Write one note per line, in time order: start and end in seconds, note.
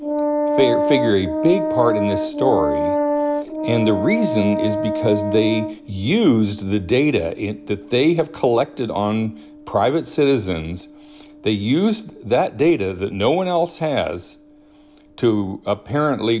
0.00 1.15 D4
1.15 2.31 D#4
2.31 3.46 D4
3.47 5.76 D#4
5.76 16.15 D4